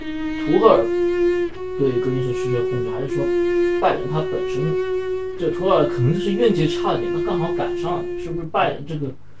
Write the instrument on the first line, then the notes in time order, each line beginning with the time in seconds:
viola
0.00 D#4
0.73 F4
1.55 F#4
3.09 F4
3.83 F#4
5.38 F4